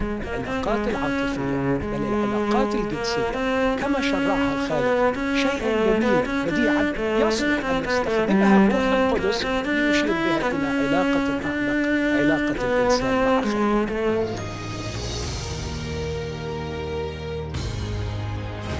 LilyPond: \new Staff \with { instrumentName = "cello" } { \time 4/4 \tempo 4 = 134 gis8 ais8 c'8 gis8 cis'4 cis4 | gis2~ gis8 ais4 c'8~ | c'8 cis'2 b4 cis'8~ | cis'8 a4 b8 cis'8 d'4 a8~ |
a8 d'8 c'8 b8 a8 g4 c'8~ | c'8 ais8 c'8 d'4 e'8. b16 cis'8~ | cis'4. d'2~ d'8 | b4 c'4 gis4 a4 | }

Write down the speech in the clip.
العلاقات العاطفية بل العلاقات الجنسية كما شرعها الخالق شيئا جميلا بديعا يصلح أن يستخدمها الروح القدس ليشير بها إلى علاقة أعمق علاقة الإنسان مع خالقه.